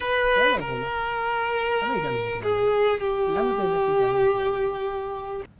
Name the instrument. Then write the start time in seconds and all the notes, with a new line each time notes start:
violin
0.00 B4
0.60 A#4
2.42 G#4
3.00 G4